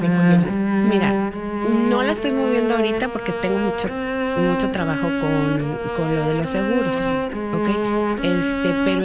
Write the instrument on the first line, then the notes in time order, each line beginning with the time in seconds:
cello
0.00 F3
0.48 G3
1.32 G#3
2.16 A3
3.02 A#3
3.88 C4
4.78 C#4
5.59 A#3
6.43 C4
7.32 G#3
8.17 C#4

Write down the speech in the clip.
de joyería. Mira, no la estoy moviendo ahorita porque tengo mucho, mucho trabajo con, con lo de los seguros. ¿ok? Este, pero